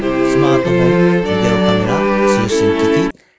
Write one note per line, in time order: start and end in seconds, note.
0.00 0.62 C3
0.00 0.64 E4
0.00 0.62 G4
0.00 1.25 C5
0.63 1.23 F3
0.63 1.22 F4
0.63 1.86 A4
1.22 1.85 F#3
1.22 2.46 D4
1.22 1.85 D5
1.85 2.49 G3
1.85 2.48 G4
1.85 2.47 B4
2.48 3.11 A3
2.48 3.11 C#4
2.48 3.11 E4
2.48 3.10 A4